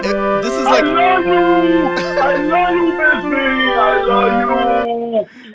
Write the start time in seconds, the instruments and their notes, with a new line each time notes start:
0.00 bassoon G3, clarinet G4, oboe B4, flute D5
0.42 bassoon C4, oboe C5, flute E5
0.84 bassoon C3
1.23 bassoon F3, clarinet F4, flute F5
1.62 flute A5
2.85 bassoon F4
3.03 bassoon E4
3.22 bassoon D4, oboe D5
3.43 bassoon C4
3.61 bassoon B3, clarinet G4, flute G5
4.04 bassoon G3, oboe B4, flute F5
4.45 bassoon C4, oboe C5, flute E5
4.66 oboe B4, flute D5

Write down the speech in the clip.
it, this is like I love you. I love you, Bisping. I love you.